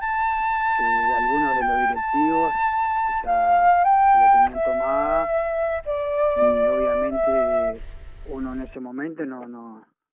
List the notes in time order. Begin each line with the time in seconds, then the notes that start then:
0.00 A5
1.61 G5
1.95 A5
3.25 F5
3.84 G5
4.53 E5
5.85 D5
7.10 E5